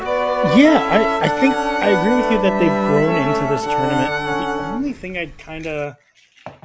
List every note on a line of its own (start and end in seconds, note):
0.00 0.61 B3
0.00 0.60 F#4
0.00 0.62 B4
0.00 0.64 D5
0.61 1.21 C#4
0.61 1.22 E4
0.61 1.82 A4
0.61 1.22 E5
1.21 1.51 D4
1.21 3.02 D4
1.21 2.42 F#5
1.53 1.80 C#4
1.80 2.10 B3
1.80 3.02 B4
2.12 2.42 A3
2.43 3.03 G3
2.43 3.62 E5
3.03 3.63 A3
3.03 3.64 C#4
3.03 4.83 A4
3.62 4.85 D3
3.62 4.22 D4
3.62 4.82 F#5
4.22 4.83 C#4